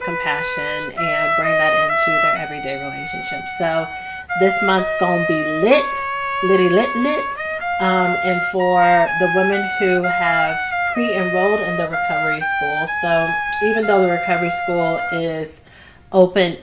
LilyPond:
\new Staff \with { instrumentName = "trumpet" } { \time 4/4 \tempo 4 = 126 b'2 e''4 dis''4 | e''4 fis''2.~ | fis''4 f''4 dis''2 | cis''2.~ cis''8 dis''8 |
f''2 ais''4 gis''4 | fis''4 f''4 fis''8 f''8 dis''4~ | dis''4 f''4 g''4 gis''4~ | gis''4 f''2. | }